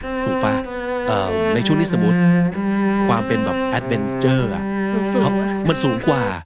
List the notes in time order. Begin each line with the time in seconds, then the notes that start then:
0.03 C4
0.65 B3
1.26 A3
1.60 G3
1.88 F3
2.54 G3
3.18 C4
3.79 C3
4.39 G3
5.68 C4
6.02 B3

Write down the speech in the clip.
ถูกปะเอิ่มในช่วงนี้สมมติ ความเป็นแบบ adventure อะมันสูเขางอะมันสูงกว่า